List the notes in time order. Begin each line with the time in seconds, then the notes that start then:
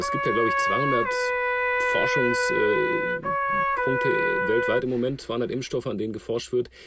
0.00 C#5
1.05 B4
3.23 C#5
3.76 B4